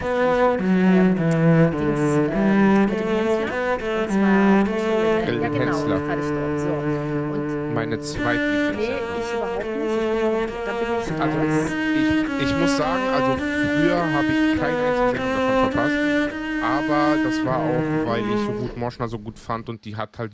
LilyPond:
\new Staff \with { instrumentName = "cello" } { \time 4/4 \tempo 4 = 103 b4 fis4 e4 d4 | g4 a4 b8 a8 g4 | a4 d2.~ | d2 d'4 ais4~ |
ais8 a4. ais4 dis4 | dis'4 cis'4 c'4 d'4 | dis'4 b4 c'4 d'4 | dis'2 dis4 gis4 | }